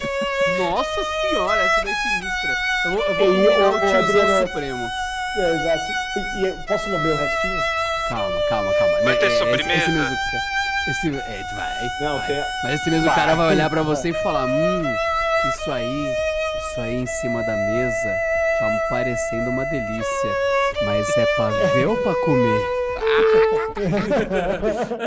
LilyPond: \new Staff \with { instrumentName = "violin" } { \time 4/4 \tempo 4 = 81 cis''4 dis''4 e''8 gis''8 fis''4 | d''4 e''4 fis''2~ | fis''4 e''2 d''4~ | d''4 g''2 fis''4~ |
fis''2. dis''4 | e''4 dis''2 e''4~ | e''2. cis''4 | d''4 cis''8 b'4. a'4 | }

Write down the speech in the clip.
Nossa senhora, essa daí é sinistra. Eu vou, eu vou E, combinar ô, o tiozão Adriano- supremo. É, exato. E, posso lamber o restinho? Calma, calma, calma. Vai Né, ter é, sobremesa? Esse, mesmo, esse, é, vai, Não, vai. tem. Mas esse mesmo Vai, cara vai olhar pra vai. você e falar: Hum, isso aí, isso aí em cima da mesa tá parecendo uma delícia. Mas é pra ver ou pra comer? Cara,